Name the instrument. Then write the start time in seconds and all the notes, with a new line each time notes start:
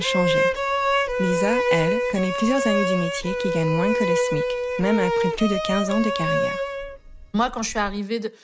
violin
0.00 C5
0.55 C#5
1.07 B4
2.15 C#5
3.23 B4
4.80 A#4
5.38 D#5
5.89 C#5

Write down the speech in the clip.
changé. Lisa, elle, connaît plusieurs amis du métier qui gagnent moins que le SMIC, même après plus de 15 ans de carrière. Moi, quand je suis arrivée